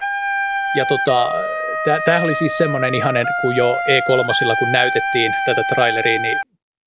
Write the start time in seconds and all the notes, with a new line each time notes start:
0.00 G5
1.07 D#5
3.22 F5
4.29 G5